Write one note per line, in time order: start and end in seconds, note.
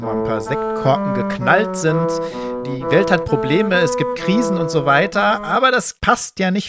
0.01 0.45 A2
0.45 0.91 A3
0.91 1.38 G3
1.39 1.85 F#3
1.85 2.30 E3
2.30 2.76 B2
2.80 3.26 E3
3.26 3.70 A3
3.70 4.17 B3
4.17 5.10 E3
5.13 5.58 G#3